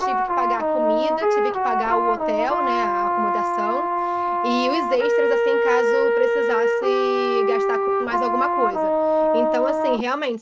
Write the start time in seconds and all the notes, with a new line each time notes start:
0.00 F#4
0.29 F4
0.59 D#4
1.21 G#4
1.54 F#4
1.89 F4
2.18 D#4
2.48 F4
5.00 A#4
6.82 G4
8.11 F4
8.73 D#4